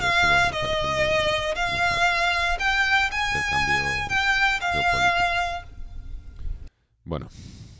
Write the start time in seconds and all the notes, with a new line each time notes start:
0.00 F5
0.52 D#5
1.55 F5
2.59 G5
3.11 G#5
4.08 G5
4.60 F5